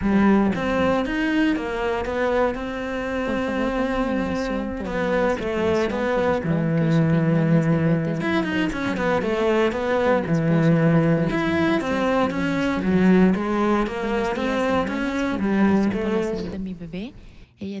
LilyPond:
\new Staff \with { instrumentName = "cello" } { \time 4/4 \tempo 4 = 117 g4 c'4 dis'4 ais4 | b4 c'2.~ | c'4. b4 a4 b8~ | b8 e2.~ e8 |
e'8 dis'8 cis'8 b8 a4 b4 | e2 e'4 c'4 | cis'4 fis4 gis4 ais4 | c'4 cis'4 g4 a4 | }